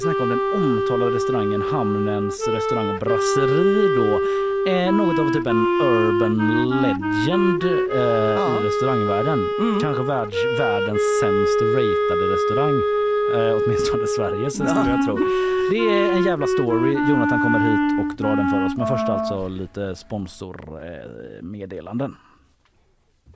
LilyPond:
\new Staff \with { instrumentName = "clarinet" } { \time 4/4 \tempo 4 = 99 g'1 | a'4 g'2. | e'4 f'4. dis'8 cis'8 dis'8 | f'8 fis'8 gis'2.~ |
gis'4 ais'4 gis'2~ | gis'1 | cis'4 fis'4 f'4 fis'8 e'8 | d'2 cis'4 a4 | }